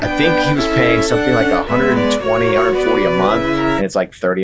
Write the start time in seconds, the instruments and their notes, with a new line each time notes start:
0.00 cello B3, viola D4, violin B4 G5
0.55 cello C#4, viola E4, violin A4 E5
1.09 cello D4, viola D4, violin F#5
1.36 viola C#4
1.66 cello G#3, viola B3, violin B4 E5
1.95 violin D5
2.19 cello A#3, viola F#4, violin C#5
2.73 cello B3, violin B4 D5
3.01 cello B2
3.27 cello C#3, viola E4, violin E5
3.55 violin A#4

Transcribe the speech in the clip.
I think he was paying something like 120, 140 a month, and it's like 30